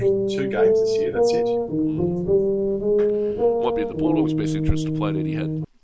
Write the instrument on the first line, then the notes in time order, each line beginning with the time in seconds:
tuba
0.00 G3
0.56 A3
1.14 A#3
1.68 D#3
1.97 F3
2.26 G3
2.80 G#3
3.38 A#3
3.93 D#3